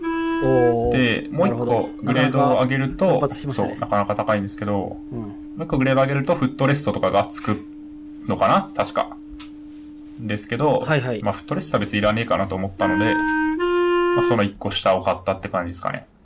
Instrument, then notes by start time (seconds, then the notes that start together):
clarinet
0.00 E4
0.75 D4
12.79 D#4
13.56 F4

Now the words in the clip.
おーで、もう一個グレードを上げる反と、発しましたねそう、なかなか高いんですけど、うん。もう一個グレード上げるとフットレストとかがつくのかな？確か。ですけど、はいはいまあフットレストは別にいらねえかなと思ったので、まあその一個下を買ったって感じですかね。